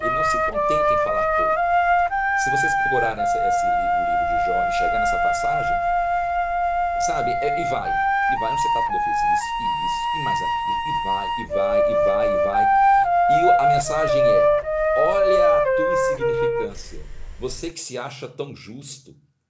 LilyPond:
\new Staff \with { instrumentName = "flute" } { \time 4/4 \tempo 4 = 115 dis''4 d''4 dis''4 f''4 | g''2 f''2~ | f''1~ | f''2. g''4 |
ais''4 gis''4 ais''2~ | ais''2 d''2 | g''4 f''4. dis''8 d''4 | dis''4 d''4 c''4 ais'4 | }